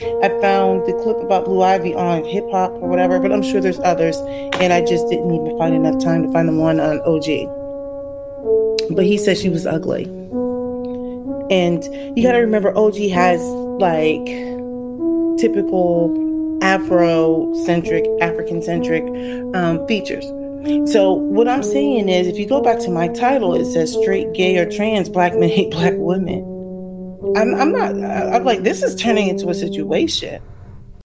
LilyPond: \new Staff \with { instrumentName = "tuba" } { \time 4/4 \tempo 4 = 64 ais2. c'4 | cis'4 ais4 c'4 cis'4~ | cis'4 a8 gis8 fis4 b4 | cis'4 fis4 b2 |
e'4 dis'4 e'4 a4 | b4 cis'4 d'4 gis4 | ais4 b8 a8 gis4 a8 g8 | fis4 g4 fis4 g4 | }